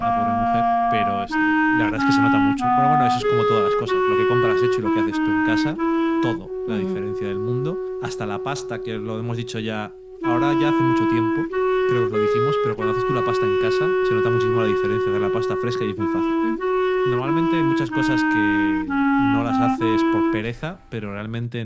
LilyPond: \new Staff \with { instrumentName = "clarinet" } { \time 4/4 \tempo 4 = 94 ais2 dis'4 cis'4 | b4 gis'4 fis'4. e'8 | dis'4 e'4 fis'2~ | fis'1 |
e'2 fis'4 gis'4 | fis'1~ | fis'4 e'4 fis'4 e'4 | dis'4. cis'4 c'8 e'4 | }